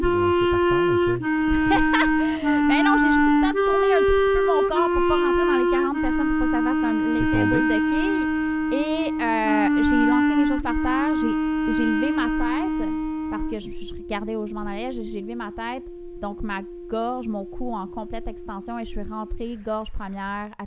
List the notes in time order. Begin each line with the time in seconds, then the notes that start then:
0.00 F4
1.20 D#4
2.42 D4
3.53 G4
4.72 F4
5.90 D#4
9.43 D4
10.62 D#4
13.55 F4